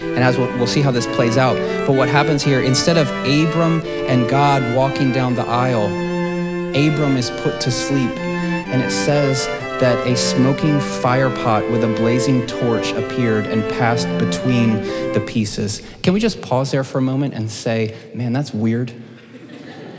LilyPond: <<
  \new Staff \with { instrumentName = "violin" } { \time 4/4 \tempo 4 = 125 b'2 cis''4 d''8 e''8 | fis''4 g''8 fis''8 e''2 | d''4 f''4 g''4 a''4~ | a''2 f''4 g''4~ |
g''4 a''4 g''4 f''4 | e''4 d''2 e''4 | c''2 d''4 e''4~ | e''4 d''2 c''4 | }
  \new Staff \with { instrumentName = "violin" } { \time 4/4 g'4. fis'8 e'4 fis'8 g'8 | a'4 d''2 cis''4 | a'2 c''2~ | c''2. d''4 |
c''2 b'4 c''8 d''8 | e''8 c''4. b'2 | a'2 g'2 | a'2 g'2 | }
  \new Staff \with { instrumentName = "viola" } { \time 4/4 e'4 d'4 cis'8 b8 a4 | d'8 e'8 d'4 b'4 a'8 g'8 | f'2 e'4 f'4~ | f'1 |
e'4 f'8 e'8 d'4 a'4 | g'4 a'4 g'4 e'4~ | e'2 d'4 c'4~ | c'2 b4 e'4 | }
  \new Staff \with { instrumentName = "cello" } { \time 4/4 e8 fis8 g4 a8 g8 fis4 | d'8 cis'8 b8 a8 g4 a4 | d4 d'4 c'8 ais8 a8 g8 | f2 a4 ais4 |
c'4 f4 g4 a8 b8 | c'4 fis4 g4 gis4 | a2 b4 c'4 | a4 f4 g4 c4 | }
>>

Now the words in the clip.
And as we'll, we'll see how this plays out. But what happens here, instead of Abram and God walking down the aisle, Abram is put to sleep, and it says that a smoking firepot with a blazing torch appeared and passed between the pieces. Can we just pause there for a moment and say, man, that's weird?